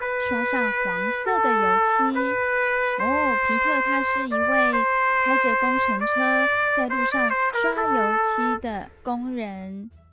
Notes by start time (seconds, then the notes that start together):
0.00 B4
1.25 A4
2.14 B4
2.98 C5
4.30 D5
4.72 C5
6.00 D5
6.89 C5
7.11 D5
7.29 C5
7.53 A#4
7.76 A4